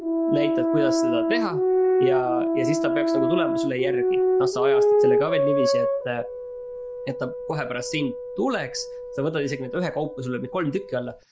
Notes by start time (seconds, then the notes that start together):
0.00 E4
1.49 F#4
2.24 E4
3.77 F#4
4.52 G#4
5.25 C#5
6.00 B4